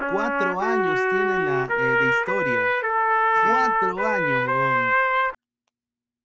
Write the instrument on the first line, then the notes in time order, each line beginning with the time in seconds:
trumpet
0.00 C#4
0.60 F#4
1.69 A#4
2.26 B4
2.82 A4
3.97 B4
4.47 C5